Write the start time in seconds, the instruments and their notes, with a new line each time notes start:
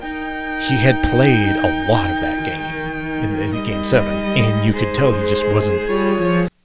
0.00 viola D#4, cello D#4, violin A#4 G5
2.39 cello D#3
3.52 cello G3, violin D#5
4.71 cello G#3, violin G#4 C5
5.87 cello G3, viola F4, violin C#5
6.18 cello F3